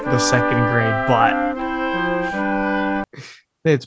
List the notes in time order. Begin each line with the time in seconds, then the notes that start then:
0.00 B3 D4 G4 D5
0.78 C4 E5
1.14 D4 F5
1.55 E4 C5 G5
1.92 F3
2.31 G3 D4 B4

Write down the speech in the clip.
the second grade, but it's